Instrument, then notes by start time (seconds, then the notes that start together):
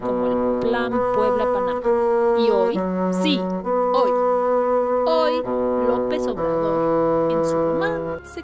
bassoon
0.00 B2
0.90 B3
1.83 A#3
2.73 F#3
3.63 B3
5.43 B2
6.35 E3